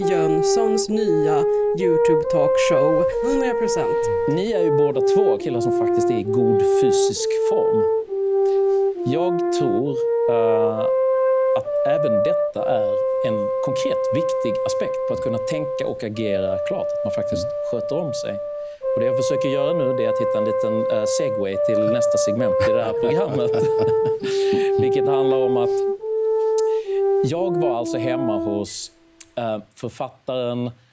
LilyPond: \new Staff \with { instrumentName = "horn" } { \time 4/4 \tempo 4 = 67 g'4 gis'4 ais'8 c''4 ais'8~ | ais'4 a'8 g'8 f'4 g'4 | a'4 g'4 f'4 ais'4 | c''4 d''4 c''2~ |
c''2 d''2~ | d''4 c''2. | d''4 c''8 ais'8 a'4 g'4~ | g'4 a'4 g'8 f'8 e'4 | }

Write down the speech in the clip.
Jönssons nya YouTube talkshow. 100%. Ni är ju båda två killar som faktiskt är i god fysisk form. Jag tror eh, att även detta är en konkret viktig aspekt på att kunna tänka och agera klart. Att man faktiskt sköter om sig. Och det jag försöker göra nu är att hitta en liten uh, segway till nästa segment i det här programmet. Vilket handlar om att jag var alltså hemma hos eh, författaren eh,